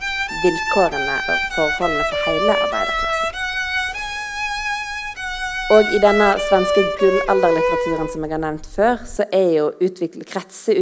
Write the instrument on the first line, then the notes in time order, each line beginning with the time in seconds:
violin
0.00 G5
0.28 A5
0.92 G5
1.50 F#5
1.81 E5
2.11 D5
2.72 E5
3.33 F#5
3.93 G#5
5.16 F#5
6.04 E5
6.36 D5
6.98 C#5
7.26 B4